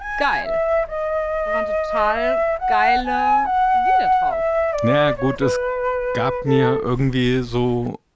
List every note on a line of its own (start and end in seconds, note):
0.00 0.43 G#5
0.43 0.86 E5
0.87 2.14 D#5
2.14 2.57 E5
2.58 3.01 F#5
3.04 3.45 G#5
3.45 4.30 F#5
4.30 4.72 E5
4.72 5.15 D5
5.16 5.37 C#5
5.39 6.44 B4
6.44 6.87 A4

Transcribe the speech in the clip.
geil. Da waren total geile Lieder drauf. Ja, gut, es gab mir irgendwie so